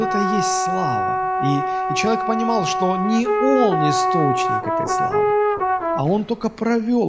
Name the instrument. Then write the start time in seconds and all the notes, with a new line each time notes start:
trombone
0.00 F#4
3.24 G#4
3.70 F#4
4.63 E4
4.88 F#4
5.11 G#4
5.59 F#4
5.80 E4